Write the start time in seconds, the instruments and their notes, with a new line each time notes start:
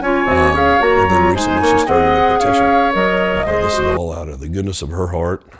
0.00 bassoon C#4, clarinet F4, oboe C#5, flute G#5
0.25 bassoon C4, clarinet F#4
0.53 bassoon C#4, clarinet G#4, flute F5
0.79 bassoon A#3, clarinet F#4, flute A#5
1.08 bassoon F#3, clarinet F4
1.33 bassoon G#3, clarinet D#4, oboe C5, flute G#5
1.60 bassoon A#3, oboe C#5
1.85 bassoon C4, clarinet G#4, oboe D#5, flute F#5
2.39 bassoon C#4, oboe C#5, flute F5
2.92 bassoon F#3, clarinet A#4, flute D#5
3.45 bassoon G#3, clarinet G#4, oboe C5
3.73 clarinet F#4